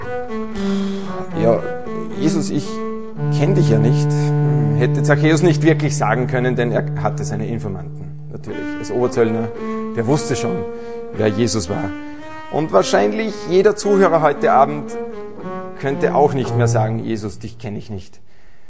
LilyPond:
\new Staff \with { instrumentName = "double bass" } { \time 4/4 \tempo 4 = 113 b8 a8 g4 fis8 e8 b8 a8 | g4 a4 d2~ | d1~ | d1 |
d'4 c'16 ais8. a4 ais4~ | ais4 c'4 d'4 dis'4 | c'4 gis4 cis'4 a4 | ais8 gis8 fis4 f4 ais,4 | }